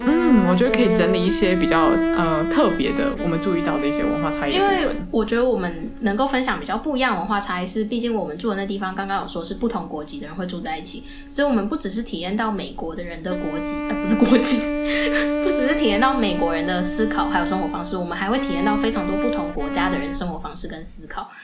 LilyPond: \new Staff \with { instrumentName = "viola" } { \time 4/4 \tempo 4 = 95 b4 a4 e'2~ | e'8 cis'8 d'2. | cis'1~ | cis'1~ |
cis'1~ | cis'4 d'2.~ | d'1~ | d'4 cis'4 d'4 cis'4 | }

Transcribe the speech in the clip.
嗯，我觉得可以整理一些比较呃特别的，我们注意到的一些文化差异。因为我觉得我们能够分享比较不一样文化差异，是毕竟我们住的那地方刚刚有说是不同国籍的人会住在一起，所以我们不只是体验到美国的人的国籍，呃，不是国籍。不只是体验到美国人的思考还有生活方式，我们还会体验到非常多不同国家的人生活方式跟思考。